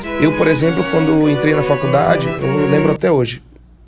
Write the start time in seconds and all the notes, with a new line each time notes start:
0.00 G#3 E4 B4 E5
0.31 D#4 G#5
0.60 A#3 C#4 C#5 F#5
1.21 B3 F#4 B4 D5
1.50 C#5
1.80 E3 G4
2.07 D5
2.26 E5
2.39 F#3 F#4 A#4 C#5
2.71 E4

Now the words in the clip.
Eu, por exemplo, quando entrei na faculdade, eu lembro até hoje,